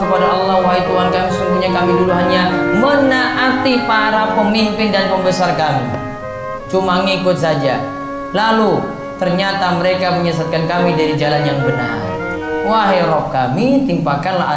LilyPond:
<<
  \new Staff \with { instrumentName = "trumpet" } { \time 4/4 \tempo 4 = 145 dis''1 | cis''4 gis''4 f''4 fis''4~ | fis''4 f''4 fis''4 dis''4~ | dis''1 |
f''1~ | f''1~ | f''2 ais''4 gis''8 fis''8 | f''4 dis''8 f''8 fis''4 b'4 | }
  \new Staff \with { instrumentName = "flute" } { \time 4/4 c''4 ais'8 c''8 cis''4 c''4 | ais'4 c''4 ais'2 | gis'2 ais'4 gis'4~ | gis'2. c''4 |
cis''1~ | cis''1~ | cis''2. b'4 | ais'2. gis'4 | }
  \new Staff \with { instrumentName = "viola" } { \time 4/4 gis'4 ais'4 gis'8 g'8 gis'4 | f'4 dis'4 f'4 dis'4~ | dis'4 cis'2 c'4~ | c'2. gis'4~ |
gis'1~ | gis'1~ | gis'2 cis'4 dis'4 | d'4 dis'2. | }
  \new Staff \with { instrumentName = "bassoon" } { \time 4/4 gis4 g4 dis4 gis4 | ais4 c'4 d'4 dis'4 | c'4 cis'4 fis4 gis4~ | gis1 |
cis'1~ | cis'1~ | cis'4 b4 ais4 gis4 | ais8 gis8 fis8 f8 dis4 gis4 | }
>>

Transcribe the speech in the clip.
kepada Allah, wahai Tuhan kami, sungguhnya kami dulu hanya menaati para pemimpin dan pembesar kami. Cuma ngikut saja. Lalu ternyata mereka menyesatkan kami dari jalan yang benar. Wahai Rob kami, timpakanlah